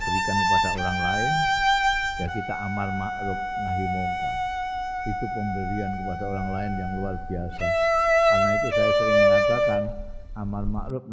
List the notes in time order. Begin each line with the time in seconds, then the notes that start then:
0.00 A5
0.77 G5
2.27 F#5
7.60 E5
8.71 D5